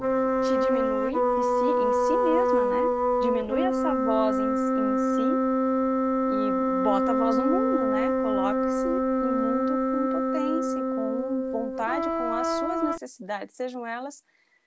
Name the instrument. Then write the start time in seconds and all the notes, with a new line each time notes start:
bassoon
0.00 C4
1.12 B3
3.47 C4
11.85 E4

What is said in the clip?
te diminui de si em si mesma, né? Diminui essa voz em, em si e bota a voz no mundo, né? Coloque-se no mundo com potência, com vontade, com as suas necessidades, sejam elas